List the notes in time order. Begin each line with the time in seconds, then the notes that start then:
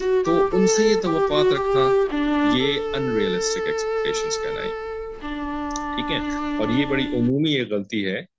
0.00 F#4
0.25 G4
0.51 A4
1.05 G4
1.31 F#4
1.55 G4
2.11 D4
2.59 A4
5.21 D4